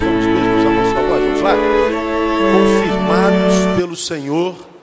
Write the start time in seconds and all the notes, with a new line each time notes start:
0.00 A2 C#4 E4 A4
0.93 A3 D4 F#4
1.45 G#4 B4
1.87 E4 A4 C#5
2.38 G3
2.84 F#3 A3 D5